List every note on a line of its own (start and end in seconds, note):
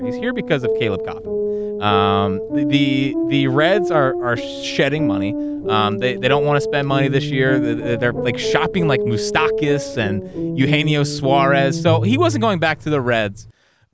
0.00 0.61 B3
0.61 1.23 A3
1.24 1.87 G#3
1.88 2.49 A3
2.49 3.12 D4
3.12 3.72 E4
3.72 4.34 F4
4.34 4.96 C#4
4.98 5.60 D4
5.63 6.25 G3
6.26 6.88 A3
6.88 7.46 D3
7.46 7.77 D4
7.81 8.12 C#4
8.15 8.41 B3
8.41 8.72 A3
8.76 9.37 G#3
9.37 9.66 A3
9.66 9.98 C#4
10.02 10.34 F#3
10.34 10.60 E3
10.60 11.22 D3
11.23 11.86 E3
11.86 12.48 A2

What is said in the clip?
He's here because of Caleb Cotham. Um, the, the, the Reds are, are shedding money. Um, they, they don't want to spend money this year. They're, they're like shopping like Moustakas and Eugenio Suarez. So he wasn't going back to the Reds.